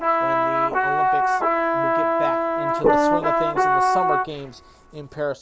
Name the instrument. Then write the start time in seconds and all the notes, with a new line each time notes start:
trombone
0.00 E4
0.74 F#4
1.42 E4
2.86 D4
3.23 E4
3.56 F#4